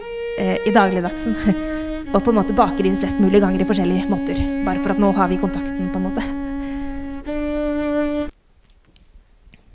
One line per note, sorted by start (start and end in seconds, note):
0.00 1.03 A#4
1.04 2.05 D#4
2.05 7.22 C#4
7.26 8.29 D4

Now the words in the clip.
eh, i dagligdagsen å på en måte bake inn flest mulig ganger i forskjellige måter. Bare for at nå har vi kontakten, på en måte.